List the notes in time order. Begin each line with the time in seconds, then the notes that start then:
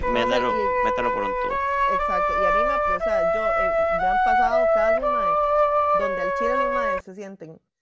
0.01 B4
1.50 C#5
1.98 D5
2.99 E5
3.98 F#5
4.50 E5
5.00 D5
6.00 C#5